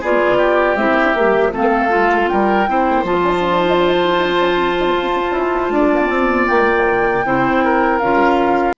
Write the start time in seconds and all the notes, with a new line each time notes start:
0.00 B3 F4 G#4 D5
0.37 G4
0.76 C4 E4 E5
1.14 A#3 G4
1.51 A3 C4 A4 F5
1.89 F4
2.28 G3 A#4 G5
2.68 C4 E4 C5
3.03 F3 F4 A5
4.94 F4
5.31 E4
5.70 D4 D5
6.09 C4
6.47 A#3 G5
7.24 C4 E4 C5
7.64 A#4
7.98 C#4 F4 F5